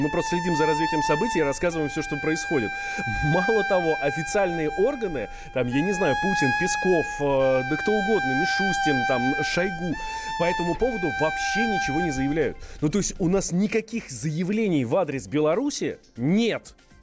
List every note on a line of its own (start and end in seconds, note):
0.00 1.69 A5
1.70 5.70 G5
5.70 7.39 G#5
7.39 9.91 G5
9.91 10.76 A5
10.79 12.48 G5